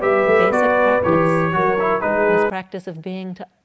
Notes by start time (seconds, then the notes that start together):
0.00 G3 G4 B4 E5
0.26 A3
0.50 B3 F#4 D5
1.03 E3 G4 C#5
1.52 F#3 F#4 A#4
1.79 E4
2.00 G#3 D#4 G#4 B4